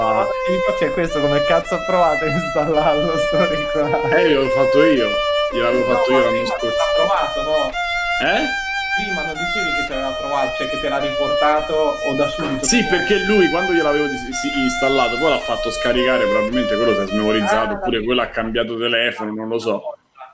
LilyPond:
\new Staff \with { instrumentName = "violin" } { \time 4/4 \tempo 4 = 109 c''2 d''4 e''4~ | e''4 d''2 ais'4 | c''4 d''4 c''2 | d''4 dis''4 f''4 g''4~ |
g''4 f''4 dis''2 | d''4 dis''2 g''4~ | g''2 f''2 | dis''4 c''4 d''4 dis''4 | }